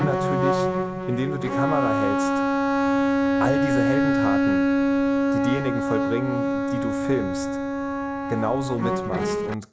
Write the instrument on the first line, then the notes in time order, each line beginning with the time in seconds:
double bass
0.00 F#3
1.47 C#4
8.79 F#3
9.17 G#3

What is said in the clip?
natürlich, indem du die Kamera hältst, all diese Heldentaten, die diejenigen vollbringen, die du filmst, genauso mitmachst und